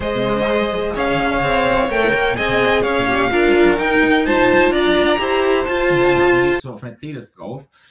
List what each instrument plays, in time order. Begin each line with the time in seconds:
0.00 cello G#3, viola G#4, violin C5 D#5
0.94 cello C#4, violin C#5 F5
1.42 cello C4
1.89 cello A3, viola A#4, violin G5
2.13 cello A#3
2.35 cello C4, viola G#4, violin D#5 G#5
2.82 cello C#4, violin C#5 F5
3.07 viola G4
3.30 cello D4, viola F4, violin A#4
3.77 viola D#4, cello D#4, violin G5
4.25 viola F4, violin C5 A5
4.70 cello D4, violin D5 A#5
5.18 cello E4, viola G4, violin C5
5.64 viola F4, cello F4, violin A5